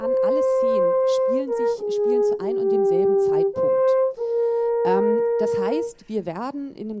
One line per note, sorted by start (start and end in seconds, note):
0.00 1.47 C5
1.47 1.77 A#4
1.78 2.38 G#4
2.39 3.53 G4
3.53 4.13 C5
4.17 5.95 A#4